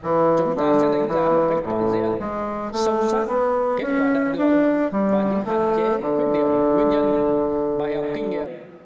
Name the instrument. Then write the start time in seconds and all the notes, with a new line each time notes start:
bassoon
0.03 E3
0.55 D3
1.07 E3
1.62 A2
2.19 G#3
2.72 A3
3.27 B3
3.81 C#4
4.37 D4
4.91 G3
5.44 A3
6.00 D3